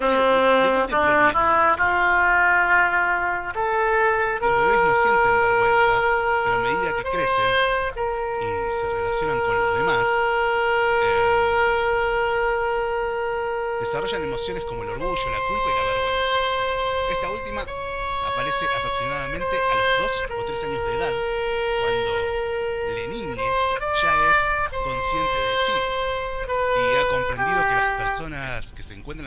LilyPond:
\new Staff \with { instrumentName = "oboe" } { \time 4/4 \tempo 4 = 68 c'4 d'8 e'8 f'2 | a'4 ais'2. | c''4 ais'2.~ | ais'1~ |
ais'4 c''2. | cis''2 c''4 ais'4~ | ais'2~ ais'8 c''8 d''4 | c''2 b'4 g'4 | }